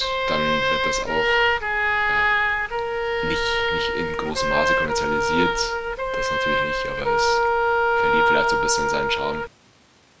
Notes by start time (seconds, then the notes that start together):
0.00 C5
1.06 A#4
1.60 G#4
2.70 A#4
4.35 C5
4.88 A#4
5.97 C5
7.04 A#4